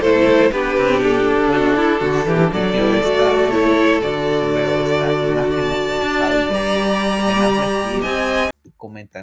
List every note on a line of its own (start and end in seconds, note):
0.00 0.51 A3
0.00 0.53 E4
0.00 0.50 A4
0.00 0.51 C5
0.51 0.76 B3
0.51 2.76 D4
0.51 1.51 G4
0.51 1.01 B4
0.76 1.01 C4
1.02 2.01 D4
1.02 2.52 A4
1.52 1.76 F#4
1.76 1.99 E4
1.99 2.25 D3
1.99 2.24 F#4
2.25 2.50 E3
2.25 2.52 G4
2.52 2.74 F#3
2.52 5.50 A4
2.52 3.51 D5
2.74 2.99 G3
2.74 3.01 E4
3.01 4.02 A3
3.01 3.51 F#4
3.51 4.01 E4
3.51 4.01 C#5
4.01 6.01 D3
4.01 6.51 F#4
4.01 5.52 D5
5.50 8.00 D5
5.50 6.53 A5
6.01 6.49 D4
6.49 7.99 G3
6.49 8.51 G4
6.49 8.01 A#5
8.01 8.51 C4
8.01 8.51 D#5
8.01 8.51 G#5